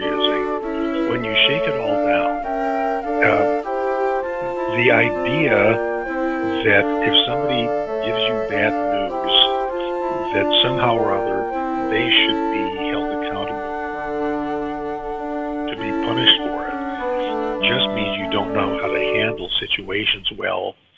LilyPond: <<
  \new Staff \with { instrumentName = "flute" } { \time 4/4 \tempo 4 = 99 d''4 e''2 f''4 | g''4 f''4 g''4 a''4~ | a''4 g''2 f''4~ | f''4 e''4 f''4 g''4 |
a''2 g''2 | a''4 fis''2.~ | fis''2 a''4 fis''4~ | fis''4 e''4. d''4. | }
  \new Staff \with { instrumentName = "horn" } { \time 4/4 a'4. b'8 cis''4 d''4 | e''4 d''4 c''2 | d''2 c''8 ais'8 a'4 | d''4 cis''4 d''4 c''4~ |
c''4 d''2 c''8 ais'8 | a'1~ | a'1 | b'2 a'2 | }
  \new Staff \with { instrumentName = "viola" } { \time 4/4 fis'4 e'4 a'2 | ais'4 a'4 g'4 f'4~ | f'2 e'4 d'4 | a'2. g'4 |
f'2. e'4~ | e'4 d'2.~ | d'2 e'4 d'4~ | d'2 cis'4 fis'4 | }
  \new Staff \with { instrumentName = "bassoon" } { \time 4/4 d'4 cis'4 a4 d'4 | cis'4 d'4 e'4 f'8 e'8 | d'8 c'8 ais4 c'4 d'4 | d4 a4 d'4 e'4 |
f'8 e'8 d'8 c'8 ais4 c'4 | cis'4 d'2 d4~ | d4 d'4 cis'4 d'8 cis'8 | b8 a8 g4 a4 d4 | }
>>